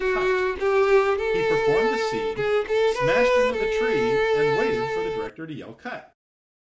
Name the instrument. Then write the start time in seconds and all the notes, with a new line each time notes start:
violin
0.00 F#4
0.59 G4
1.18 A4
2.35 G#4
2.68 A4
2.94 B4
3.52 A4